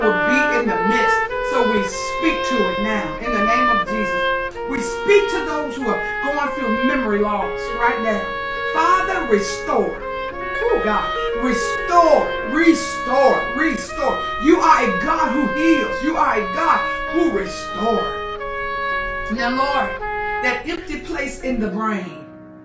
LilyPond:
\new Staff \with { instrumentName = "oboe" } { \time 4/4 \tempo 4 = 93 d'4 a'4 b'4 c''4~ | c''4 d''4 c''4 ais'4~ | ais'4 gis'4 c''4 cis''4~ | cis''2.~ cis''8 c''8 |
cis''8 dis''4 cis''4 c''4 cis''8~ | cis''4. dis''4 cis''4 c''8~ | c''4 cis''2 dis''4~ | dis''8 cis''4. c''4 gis'4 | }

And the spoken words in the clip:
will be in the midst. So we speak to it now in the name of Jesus. We speak to those who are going through memory loss right now. Father, restore. Oh, God. Restore, restore, restore. You are a God who heals. You are a God who restores. Now, Lord, that empty place in the brain.